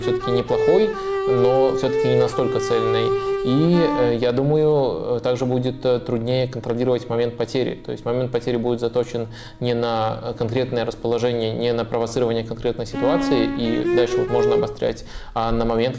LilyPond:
\new Staff \with { instrumentName = "viola" } { \time 4/4 \tempo 4 = 130 fis'8 g'8 a'4 g'2 | a'4 g'2. | d'4 dis'2.~ | dis'1~ |
dis'1~ | dis'1~ | dis'1 | cis'4. dis'8 f'8 fis'8 gis'4 | }